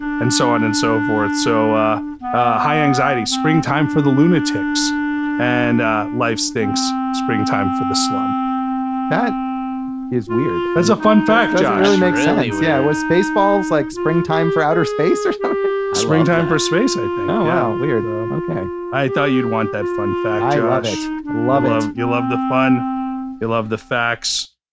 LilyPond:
\new Staff \with { instrumentName = "clarinet" } { \time 4/4 \tempo 4 = 82 d'2. b4~ | b8 c'8 d'2.~ | d'4 c'2.~ | c'2 f'4 dis'4 |
d'4 dis'2 f'8 g'8 | gis'4 g'4 f'2~ | f'2 g'4 f'4~ | f'8 dis'8 d'4 c'2 | }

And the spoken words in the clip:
and so on and so forth. So uh, uh, High Anxiety, Springtime for the Lunatics, and uh, Life Stinks, Springtime for the Slum. That is weird. That's a fun That fact, doesn't Josh. really make Really sense. Yeah, weird. was Spaceballs like springtime for outer space or something? I Springtime for space, I think. Oh yeah. wow, weird. So, Okay, I thought you'd want that fun fact. I love it. Josh. Love you it. Love, you love the fun. You love the facts.